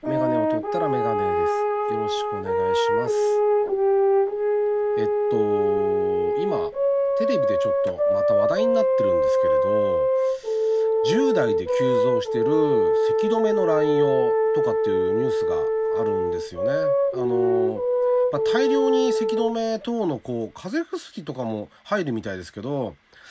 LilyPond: \new Staff \with { instrumentName = "horn" } { \time 4/4 \tempo 4 = 98 dis'4 gis'2. | ais'4 gis'4 g'4 gis'4~ | gis'2. cis''4~ | cis''4 d''4 c''2~ |
c''4 a'2 b'4 | a'1~ | a'2. cis''4 | fis'4 b'4 a'2 | }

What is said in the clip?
メガネを取ったらメガネです。よろしくお願いします。えっと、今、テレビでちょっとまた話題になってるんですけれど、10代で急増してる咳止めの乱用とかっていうニュースがあるんですよね。あの、まあ、大量に咳止め等のこう、風邪薬とかも入るみたいですけど、